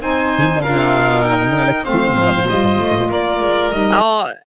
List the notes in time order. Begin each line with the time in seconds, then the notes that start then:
0.00 C4 D#4 C5 G#5
0.61 D4 F4 A#4 F5
1.23 D#4 G5
1.83 A3 C4 C5 F5
2.15 F3
2.47 G3 F4 D#5
2.79 A3
3.10 A#3 A#4 D5
3.40 G#3
3.71 G3 D#4 D#5